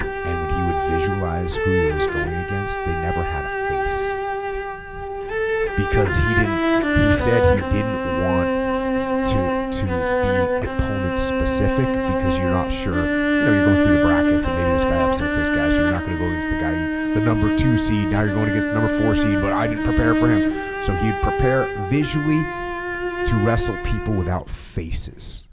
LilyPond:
\new Staff \with { instrumentName = "cello" } { \time 4/4 \tempo 4 = 79 g'2 a'8 g'16 f'16 g'4~ | g'2. a'8 g'8 | f'8 e'8 d'8 b8 c'2~ | c'4 b4 c'2~ |
c'4 d'2 c'4 | d'4 dis'2. | d'2 dis'4 g'4~ | g'4 f'2. | }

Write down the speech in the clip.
and when he would visualize who he was going against, they never had a face because he didn't. He said he didn't want to to be opponent specific because you're not sure. You know, you're going through the brackets and maybe this guy upsets this guy, so you're not going to go against the guy, the number two seed. Now you're going against the number four seed, but I didn't prepare for him, so he'd prepare visually to wrestle people without faces.